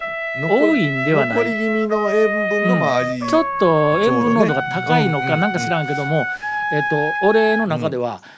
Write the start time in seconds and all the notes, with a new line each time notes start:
0.00 E5
1.89 D#5
3.20 C#5
4.47 F#5
6.40 G#5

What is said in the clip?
残多いんではない。残り気味の塩分のまあ味、ちょっと塩分濃度が高いのかなんか知らんけども、えっと俺の中では